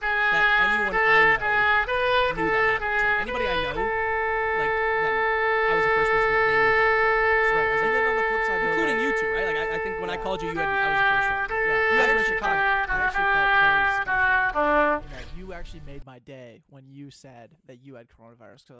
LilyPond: \new Staff \with { instrumentName = "oboe" } { \time 4/4 \tempo 4 = 128 gis'2 a'4 gis'4 | b'4 a'4 gis'4 b'4 | a'1~ | a'1~ |
a'1~ | a'2~ a'8 g'4.~ | g'8 a'2 g'4 fis'8 | g'2 fis'4 d'4 | }